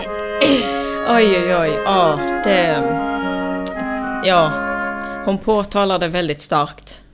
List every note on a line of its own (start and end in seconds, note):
0.00 0.54 G#3
0.00 1.09 G#4
0.00 0.54 C5
0.00 0.53 D#5
0.54 1.07 C#4
0.54 1.61 C#5
0.54 0.82 F5
0.82 2.14 D#5
1.09 1.62 F#3
1.09 1.62 A#4
1.62 2.13 G#3
1.62 1.88 G#4
1.62 1.90 C5
1.88 2.14 F#4
1.88 2.15 A#4
2.13 2.40 C#4
2.13 2.40 F4
2.13 2.68 G#4
2.13 3.20 F5
2.40 2.67 C4
2.40 2.67 D#4
2.67 2.93 A#3
2.67 3.71 C#4
2.67 3.74 A#4
2.96 3.21 G#3
3.21 3.74 F#3
3.21 4.26 D#5
3.71 4.28 G#3
3.71 4.24 C4
3.71 4.01 G#4
4.01 4.28 F#4
4.26 5.34 C#3
4.26 5.34 G#3
4.26 5.36 F4
4.26 5.32 C#5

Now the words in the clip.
Oj, oj, oj. Ja, det... Ja. Hon påtalar det väldigt starkt.